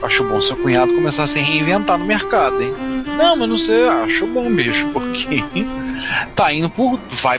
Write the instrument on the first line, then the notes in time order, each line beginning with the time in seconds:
viola
0.00 G4
0.57 F4
1.09 D4
2.20 G4
2.76 C4
3.05 D4
3.31 E4
4.44 F4
4.66 D4
4.95 B3
5.23 C4
5.35 D4
5.51 C4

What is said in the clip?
acho bom seu cunhado começar a se reinventar no mercado, hein? Não, mas não sei, acho bom, bicho, porque tá indo por. vai